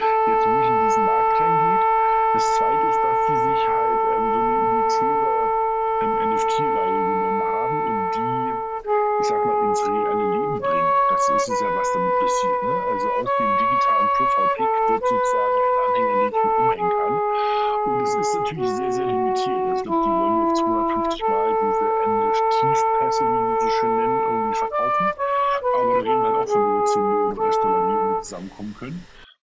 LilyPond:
\new Staff \with { instrumentName = "saxophone" } { \time 4/4 \tempo 4 = 68 a'1~ | a'1~ | a'2 gis'2 | cis''4 b'2 cis''4~ |
cis''8 a'8 b'4. a'8 gis'4~ | gis'4 fis'4. e'4. | a'1 | d''8 cis''8 b'8 a'8 gis'4 a'4 | }